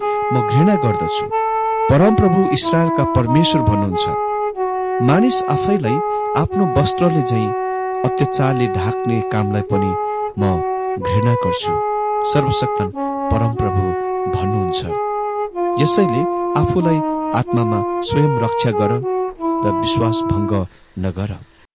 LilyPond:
\new Staff \with { instrumentName = "saxophone" } { \time 4/4 \tempo 4 = 93 gis'2 a'4 fis'4 | e'4 dis'4 gis'4 fis'4~ | fis'4 gis'4 fis'2~ | fis'2. gis'4 |
fis'4 b'4 gis'2 | cis'4 fis'2 gis'4 | f'2 dis'4 f'4 | ais'4 gis'8 fis'8 e'2 | }